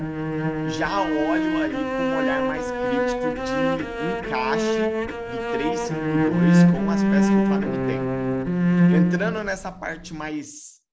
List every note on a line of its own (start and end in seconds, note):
0.00 0.85 D#3
0.86 1.70 D#4
1.72 2.54 C4
2.54 3.36 B3
3.36 3.79 C4
3.81 4.23 A#3
4.24 5.09 A3
5.10 5.89 A#3
5.89 6.31 D#3
6.31 6.73 F3
6.77 7.62 G3
7.64 8.45 C3
8.45 9.30 F3